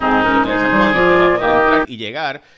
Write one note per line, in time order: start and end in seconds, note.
0.00 0.44 G#2
0.00 0.23 C4
0.00 0.46 D#4
0.00 0.22 G#4
0.22 0.46 C#4
0.22 0.45 A#4
0.44 0.67 G#3
0.44 0.94 D#4
0.44 1.39 G#4
0.44 0.93 C5
0.71 0.93 G3
0.93 1.40 F3
0.93 1.40 F4
0.93 1.37 D5
1.37 1.85 D#3
1.37 1.63 A#3
1.37 1.85 G4
1.37 1.83 D#5
1.63 1.85 D#4